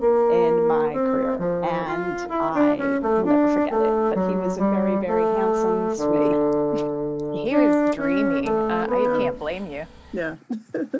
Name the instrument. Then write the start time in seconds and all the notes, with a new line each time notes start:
bassoon
0.00 A#3
0.92 C4
1.38 F3
1.86 F4
2.29 E4
2.54 D4
2.78 C#4
3.02 A3
3.23 D4
3.70 A3
4.14 F#3
4.58 G3
5.07 A3
5.97 D3
7.50 D4
7.97 C#4
8.44 A3
8.87 B3